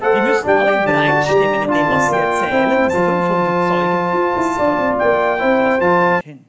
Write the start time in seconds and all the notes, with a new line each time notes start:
0.00 A3 A4 C5 F#5
0.42 G3 D4 D5 G5
0.66 G4
0.85 D3 A5
1.07 F#4
1.24 G3 G4 A#5
1.65 D4 F4 A5
1.88 C4
2.08 A#3 G5
2.50 C4 E4 C5
2.89 F3 F4 A5
4.13 F4
4.36 E4
4.57 D4 D5
4.77 C4
4.98 A#3 G5
5.38 C4 E4 C5
5.80 F3 F4 A5